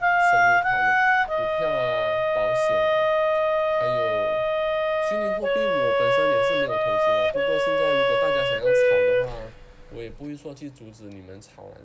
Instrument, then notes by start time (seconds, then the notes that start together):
clarinet
0.00 F5
0.63 F#5
1.27 D#5
5.42 C#5
6.68 D#5
7.33 C#5
8.62 B4